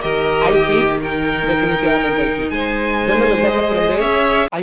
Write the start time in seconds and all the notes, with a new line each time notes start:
0.00 D#3 G4 A#4 D#5
0.50 G4
1.01 D#4 A#4 G5
2.49 G#3 C5 G#5
3.46 G#4 D#5
3.97 C#4 C#5 E5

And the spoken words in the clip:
¿Hay tips? Definitivamente hay tips. ¿Dónde los vas a aprender? Hay